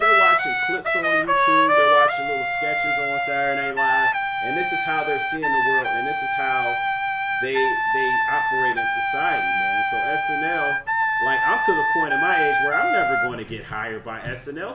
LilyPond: \new Staff \with { instrumentName = "trumpet" } { \time 4/4 \tempo 4 = 144 e''4 fis''4 e''8 dis''8 cis''4 | d''4 f''2.~ | f''4 a''4 g''2~ | g''4 a''4 g''2~ |
g''2 a''2~ | a''4 g''2.~ | g''2 a''2~ | a''4 g''4. f''4. | }